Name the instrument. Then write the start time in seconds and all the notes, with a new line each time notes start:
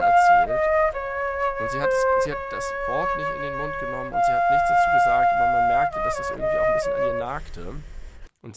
flute
0.00 F5
0.46 D#5
0.93 C#5
1.81 C5
2.30 C#5
4.11 F5
5.91 D#5
6.13 C#5
6.38 D#5
6.82 C#5